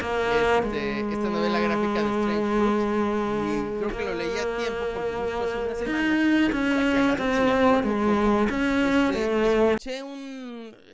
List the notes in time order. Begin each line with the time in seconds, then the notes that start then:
0.00 A#3
0.62 G#3
3.91 A#3
5.86 D#4
6.52 C#4
7.17 C4
7.83 G#3
8.49 C#4
9.13 A3